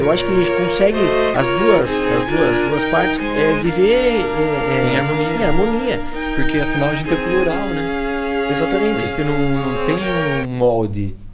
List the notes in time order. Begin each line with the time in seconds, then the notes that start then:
0.00 A#2 F4 A#4 C#5
0.46 A#3
0.88 A3 F#4 C5 D#5
1.35 A#3 F4 A#4 C#5
1.82 C4 D#4 G#4 G#5
2.27 D4 F4 A#4
2.72 D#4 G5
3.18 G#3 C5 G#5
3.62 A#3 D4 A#4 F5
6.11 D#4 G5
7.03 C4 G#4 G#5
7.48 C#4 F5
9.54 G#4 C#5
9.75 C4
9.98 A#3 A#4 G5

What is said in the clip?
Eu acho que consegue as duas, as duas, duas partes é, viver é, é, Em harmonia. Em harmonia, Porque afinal a gente é plural, né? A exatamente. gente não, não tem um molde